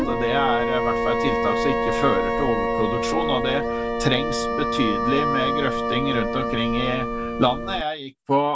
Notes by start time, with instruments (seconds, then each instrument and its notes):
0.00 tuba A#3, cello F4, viola C#5, trumpet A#5
3.62 viola D5